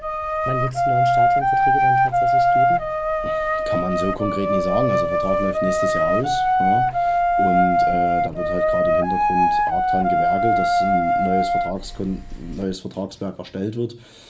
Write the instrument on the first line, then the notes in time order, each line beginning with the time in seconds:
flute
0.00 D#5
0.74 F5
1.40 G5
2.11 F5
2.78 D#5
4.18 D5
5.52 D#5
6.22 F#5
6.92 F5
8.34 D#5
9.01 G#5
9.69 F#5
10.03 F5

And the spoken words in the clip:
Wann wird es die neuen Stadionverträge dann tatsächlich geben? Kann man so konkret nie sagen. Also Vertrag läuft nächstes Jahr aus. Ja. Und äh, da wird halt gerade im Hintergrund arg dran gewerkelt, dass ein neues, Vertragskon neues Vertragswerk erstellt wird.